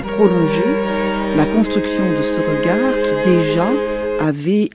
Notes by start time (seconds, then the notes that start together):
0.00 G3 A#4
0.06 C#5
0.84 D#4
1.63 G#3 G#4 C5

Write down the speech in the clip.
prolonger la construction de ce regard qui déjà avait